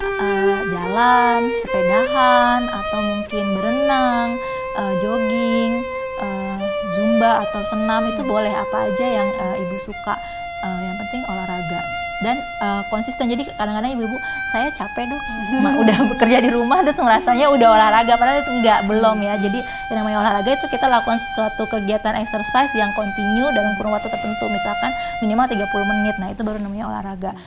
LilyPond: \new Staff \with { instrumentName = "violin" } { \time 4/4 \tempo 4 = 73 g'4 ais'4 c''8 d''8 dis''4 | d''4 c''2. | d''4 dis''4 c''2 | f''1~ |
f''4 g''4 gis''2~ | gis''4 f''2 g''4~ | g''2. gis''4 | g''4 f''2 g''4 | }